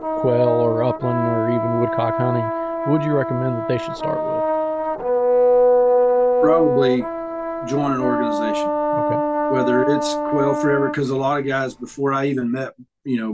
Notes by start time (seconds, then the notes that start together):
0.00 D#4
1.00 E4
3.99 D#4
5.00 B3
6.99 E4
7.98 D4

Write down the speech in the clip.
quail or upland or even woodcock hunting, would you recommend that they should start with? Probably join an organization. Okay. Whether it's Quail Forever, because a lot of guys before I even met, you know,